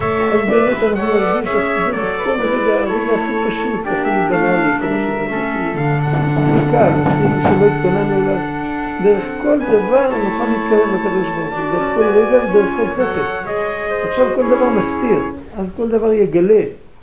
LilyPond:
<<
  \new Staff \with { instrumentName = "trumpet" } { \time 4/4 \tempo 4 = 125 e''2 fis''4 e''4 | d''2 cis''2 | d''8 e''8 f''4 e''2 | f''8 fis''2.~ fis''8~ |
fis''1 | gis''4 a''2.~ | a''4 gis''2 fis''4 | dis''2 cis''2 | }
  \new Staff \with { instrumentName = "flute" } { \time 4/4 cis''4 d''8 b'8 cis''8 d''8 cis''4~ | cis''8 b'16 a'16 b'4 a'2 | g'4 a'4 ais'4 a'4~ | a'1~ |
a'1 | b'4 cis''2. | d''2 cis''2~ | cis''4 c''4 gis'2 | }
  \new Staff \with { instrumentName = "clarinet" } { \time 4/4 a'4 b'4 a'4 gis'4 | a'4 e'2. | d'2. cis'4 | d'1~ |
d'1~ | d'4 e'2. | fis'2 f'4 a'4 | gis'4. fis'8 e'2 | }
  \new Staff \with { instrumentName = "double bass" } { \time 4/4 a4. gis8 a8 b8 cis'4 | fis4 gis4 a2 | ais4 a4 g4 a4 | d1~ |
d2 d'4 c'4 | b4 a2. | d'8 cis'8 b4 cis'4 fis4 | gis2 cis'2 | }
>>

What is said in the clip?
אז באמת אנחנו נרגיש דרך כל רגע, הרגע הכי פשוט, הכי בנאלי, כמו שאומרים, הכי, הכי קל, הכי שלא התכוננו אליו, דרך כל דבר נוכל להתקרב לקדוש ברוך הוא, דרך כל רגע ודרך כל חפץ. עכשיו כל דבר מסתיר, אז כל דבר יגלה.